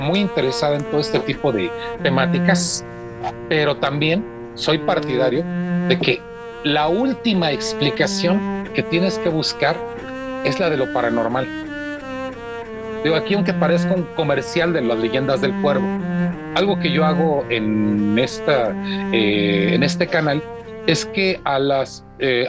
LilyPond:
\new Staff \with { instrumentName = "cello" } { \time 4/4 \tempo 4 = 90 ais4 a4 ais4 f4 | ais,2. d4 | f4 ais2 a4 | g4 a4 ais4 c'4 |
d'4 dis'8 d'8 c'8 ais8 a4 | f4 ais4 a4 g4 | f8 dis8 f4 ais,4 ais8 a8 | g4 f4 ais4 a4 | }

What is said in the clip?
muy interesada en todo este tipo de temáticas, pero también soy partidario de que la última explicación que tienes que buscar es la de lo paranormal. Digo, aquí aunque parezca un comercial de las leyendas del cuervo, algo que yo hago en, esta, eh, en este canal es que a las eh,